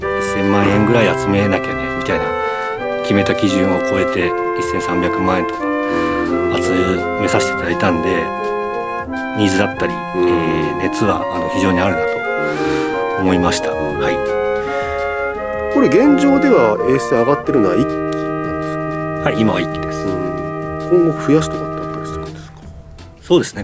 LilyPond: <<
  \new Staff \with { instrumentName = "trumpet" } { \time 4/4 \tempo 4 = 86 d''4 c''4 e''4 fis''4 | g''4 e''4 c''2 | d''4 e''4 f''4 gis''4~ | gis''4 g''4 gis''2 |
ais''4 f''4 g''4 gis''4~ | gis''8 fis''8 f''4 dis''4 f''4 | d''4 dis''2.~ | dis''1 | }
  \new Staff \with { instrumentName = "horn" } { \time 4/4 b'4 g'4 c''2 | d''4 c''4 a'2 | b'4 c''2.~ | c''1 |
cis''4. c''8 ais'4 gis'8 cis''8 | c''4 cis''4 c''2 | ais'1~ | ais'1 | }
  \new Staff \with { instrumentName = "trombone" } { \time 4/4 g'4 e'4 g'4 a'4 | g'2 f'2~ | f'4 g'4 c'4 f'4~ | f'4 e'4 f'2~ |
f'4 ais'8 gis'8 g'8 f'8 dis'4 | gis'1 | f'4 g'2.~ | g'1 | }
  \new Staff \with { instrumentName = "tuba" } { \time 4/4 g4 c4 c'4 b8 a8 | b4 c'4 f'4 e'4 | d'4 c'8 ais8 gis8 g8 f8 g8 | gis8 ais8 c'4 f4 f'8 dis'8 |
cis'8 c'8 ais4 dis'8 cis'8 c'8 ais8 | gis4 cis'4 gis4 f4 | ais4 dis2.~ | dis1 | }
>>